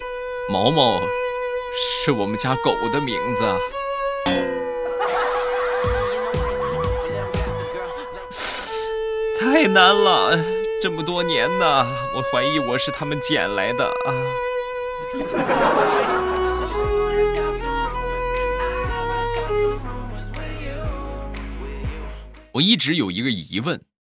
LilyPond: \new Staff \with { instrumentName = "violin" } { \time 4/4 \tempo 4 = 97 b'1 | ais'4 b'4 cis''4 b'4~ | b'1~ | b'2 a'2~ |
a'2 b'4 cis''4~ | cis''4 b'2.~ | b'4 ais'8 gis'8 fis'4 gis'4~ | gis'8 ais'8 b'4. ais'4 gis'8 | }